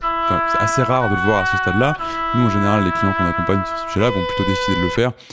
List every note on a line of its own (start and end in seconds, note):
0.02 1.00 E4
1.00 1.98 F#4
1.98 3.98 E4
3.98 4.98 B4